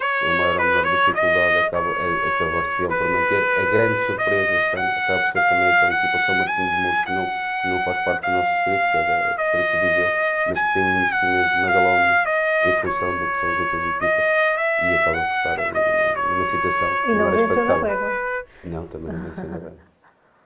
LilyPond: \new Staff \with { instrumentName = "trumpet" } { \time 4/4 \tempo 4 = 104 cis''4 b'8 cis''8 dis''4 cis''4~ | cis''4 b'2~ b'16 dis''8.~ | dis''16 fis''4 f''4 fis''4 gis''8.~ | gis''16 fis''2 f''4.~ f''16~ |
f''16 dis''2 gis''4 fis''8.~ | fis''16 f''4 dis''4 cis''4.~ cis''16~ | cis''16 dis''4 e''4 fis''8. e''16 dis''8. | cis''2. b'4 | }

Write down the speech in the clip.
com maior ou menor dificuldade acaba, é, acabar-se por manter. A grande surpresa este ano acaba por ser também aquela equipa, o São Martinho de Mouros, que não, que não faz parte do nosso distrito, que é da distrito de Viseu, mas que tem um investimento megalómano em função do que são as outras equipas e acaba por estar ali numa, numa situação E não, não venceu na régua. Não, também não venceu na régua.